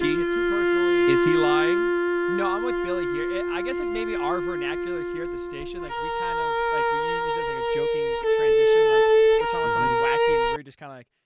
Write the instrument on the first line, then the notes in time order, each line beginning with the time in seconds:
violin
0.00 F4
5.88 A#4
8.23 A4
9.40 A#4